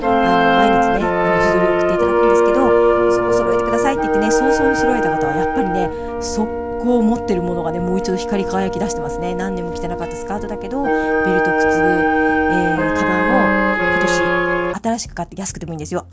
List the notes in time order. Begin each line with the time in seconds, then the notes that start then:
0.00 A3 C4 C5 F5
0.97 F3 F4 A4 D#5
1.97 A#3 A#4 D5
2.94 A#2
3.94 D#3 D#4 G5
5.90 A#3 D4 F5
10.82 D#3 D#4 G5
12.76 G#3 G#4 C5
13.27 G3
13.76 F3 F4 C#5